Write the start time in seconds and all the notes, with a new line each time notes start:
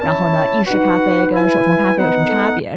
0.00 C#4 E4 C#5 A5
0.65 D#4 F#4 B4 F#5
1.32 E4 G#5
1.98 B3 D#4 F#5
2.25 A4